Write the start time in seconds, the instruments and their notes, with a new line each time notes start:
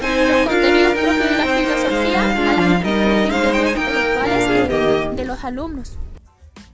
0.00 cello C4, viola D#4, violin C5 G#5
0.45 cello D4, viola F4, violin A#4 F5
0.95 cello D#4, viola D#4, violin G5
1.18 cello D4
1.41 cello C4, violin C5
1.64 cello A#3
1.89 cello G#3, violin F5
2.14 cello G3
2.33 cello G#3, viola D4, violin F4
2.57 cello F3
2.79 cello G3, viola D#4, violin A#4 D#5
3.28 cello G#3, violin C5 F5
3.53 violin G5
3.66 violin G#5
3.75 cello A#3, violin A#4 G5
4.21 cello A#2, viola D4, violin F5
4.46 violin G#4
4.68 cello D#3, viola A#3, violin G4 D#5